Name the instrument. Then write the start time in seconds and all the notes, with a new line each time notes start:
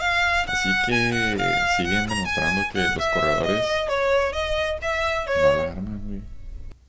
violin
0.00 F5
0.47 F#5
0.91 G#5
1.11 F#5
1.38 F5
1.84 F#5
2.09 A#5
2.25 G#5
2.75 F#5
2.98 E5
3.42 D#5
3.88 C#5
4.32 D#5
4.82 E5
5.26 C#5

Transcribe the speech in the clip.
Así que siguen demostrando que los corredores no la arman, güey.